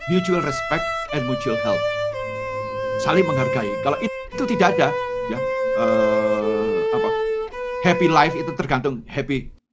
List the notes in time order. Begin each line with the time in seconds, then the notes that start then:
0.00 E5
1.08 D5
2.13 C5
4.31 B4
5.34 C5
6.41 A4
7.51 B4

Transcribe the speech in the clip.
Mutual respect and mutual help. Saling menghargai. Kalau itu tidak ada, ya uh, apa? Happy life itu tergantung happy